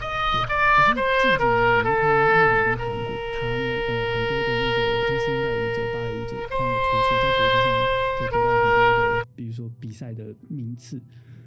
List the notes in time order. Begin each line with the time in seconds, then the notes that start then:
0.00 D#5
0.48 D5
0.95 C5
1.39 A#4
1.83 A4
2.79 A#4
6.50 C5
8.31 A#4